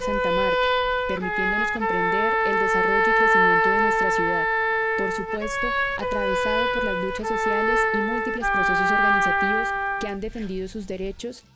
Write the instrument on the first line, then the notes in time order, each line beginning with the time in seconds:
oboe
0.00 B4
1.21 G#4
1.79 A4
5.40 C#5
6.00 B4
7.22 A4
8.40 G4